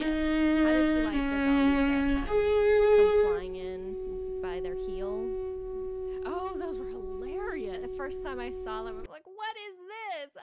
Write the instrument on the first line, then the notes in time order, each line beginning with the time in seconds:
viola
0.00 D#4
1.12 C#4
2.26 G#4
3.37 F#4